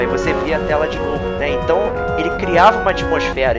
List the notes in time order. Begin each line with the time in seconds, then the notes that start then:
0.00 F#3 A#3 C#4 F#4
0.23 F3 G#3
0.48 F#3 A#3 F#4 C#5
0.71 G#3 B3
0.95 A#3 C#4
1.18 F#3 A#3
1.44 B3 D#5
1.69 A#3
1.91 G#3 G#4 F5
2.36 F#3 A#4 F#5
2.43 C#4
2.65 F#4
2.88 C#4 B4 G#5
3.15 F4